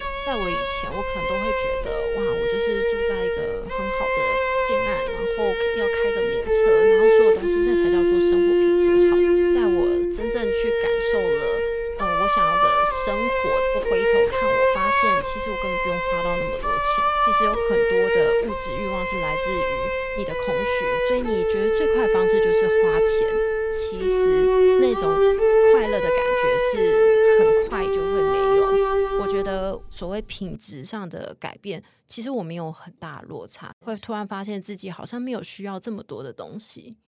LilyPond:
\new Staff \with { instrumentName = "viola" } { \time 4/4 \tempo 4 = 65 cis''4 c''4 ais'2 | c''4. ais'4. a'4 | f'2. ais'4~ | ais'4 d''4 c''4 ais'8 c''8 |
cis''8 c''4. d''4 ais'4 | c''2 b'4 a'4~ | a'2 fis'4 g'8 a'8 | b'4 a'4 g'2 | }